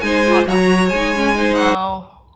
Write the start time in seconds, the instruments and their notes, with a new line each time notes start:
0.00 cello G#3, viola D#4, violin C5 G#5
0.27 viola F4
0.46 cello F#3, viola F#4, violin C#5 A#5
0.88 cello G#3, viola D#4, violin G#5
1.15 viola C#4
1.34 viola D#4, violin C5
1.54 violin F#5